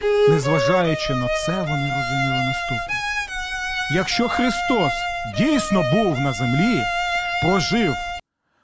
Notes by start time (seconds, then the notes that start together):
0.01 G#4
0.43 C#5
0.84 D#5
1.66 F5
2.88 G#5
3.27 F#5
4.09 F5
5.33 D#5
6.14 F5